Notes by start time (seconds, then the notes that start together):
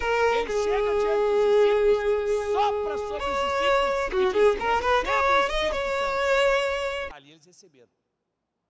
0.00 A#4
0.47 G#4
3.19 C#5
4.12 F#4
4.33 G#4
4.59 A#4
4.81 B4
5.05 C#5
5.49 D#5
5.72 C#5